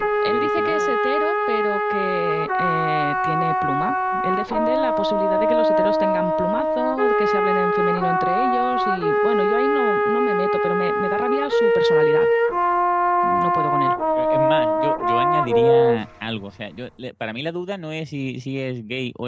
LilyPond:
\new Staff \with { instrumentName = "trombone" } { \time 4/4 \tempo 4 = 120 gis'1~ | gis'4 fis'2.~ | fis'4 dis'2.~ | dis'2 gis'2 |
fis'2 gis'2~ | gis'2. ais'4~ | ais'4 f'2. | dis'2 f'4 ais4 | }